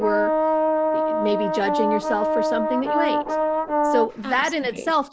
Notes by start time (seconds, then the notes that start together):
0.00 D#4
1.63 D4
2.02 D#4
2.84 D4
3.27 D#4
3.67 D4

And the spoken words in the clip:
were maybe judging yourself for something that you ate. So that Absolutely. in itself,